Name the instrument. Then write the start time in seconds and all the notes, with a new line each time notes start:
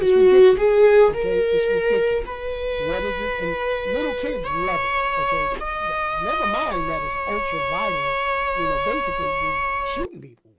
viola
0.00 F#4
0.57 G#4
1.13 A#4
2.25 B4
4.44 C#5
5.60 D#5
6.70 C#5